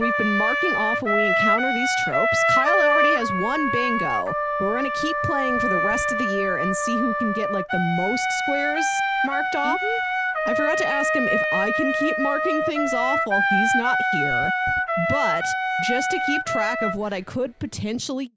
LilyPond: \new Staff \with { instrumentName = "trumpet" } { \time 4/4 \tempo 4 = 113 d''2 e''4 fis''4 | e''4 d''4 cis''2 | d''1~ | d''2~ d''8 fis''4.~ |
fis''8 g''4 fis''2 dis''8~ | dis''1 | e''4 g''4 fis''2 | e''4 fis''2 e''4 | }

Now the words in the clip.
we've been marking off when we encounter these tropes. Kyle already has one bingo, but we're going to keep playing for the rest of the year and see who can get like the most squares marked off. Mhm. I forgot to ask him if I can keep marking things off while he's not here, but just to keep track of what I could potentially